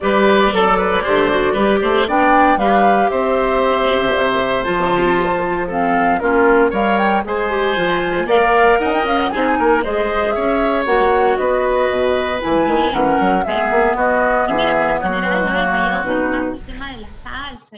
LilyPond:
<<
  \new Staff \with { instrumentName = "flute" } { \time 4/4 \tempo 4 = 116 d''1 | g''4 f''4 e''2~ | e''4 a''2 f''4 | ais'4 f''8 g''8 gis''2 |
f''4 fis''16 g''16 f''16 fis''16 gis''4 dis''4 | e''4 fis''4 dis''2 | gis''4 fis''4 e''4 dis''4 | e''4 cis''8 b'8 cis''4 b'4 | }
  \new Staff \with { instrumentName = "oboe" } { \time 4/4 b'4 a'8 b'8 c''4 b'8 c''8 | d''4 b'4 c''2~ | c''2. a'4 | f'4 cis''4 c''2 |
d''4 dis''4 gis'8 ais'8 c''4 | cis''2 b'2~ | b'4 ais'4 gis'4 fis'4 | gis'4 fis'2. | }
  \new Staff \with { instrumentName = "clarinet" } { \time 4/4 g'4 a'4 g'8 fis'8 g'4 | d'4 g'2.~ | g'4 f'2 c'4 | cis'4 ais'4 gis'8 g'8 f'4 |
ais'2 dis'4 gis'4~ | gis'4 fis'2. | e'4 cis'4 b2~ | b4. ais16 gis16 ais4 dis'4 | }
  \new Staff \with { instrumentName = "bassoon" } { \time 4/4 g4 fis4 d4 g8 a8 | b4 g4 c'2 | c4 f2. | ais4 g4 gis4 f4 |
ais4 dis'8 cis'8 c'8 ais8 gis4 | cis'4 ais4 b4 b,4 | e8 dis8 e8 fis8 gis8 ais8 b4 | e4 fis2 b,4 | }
>>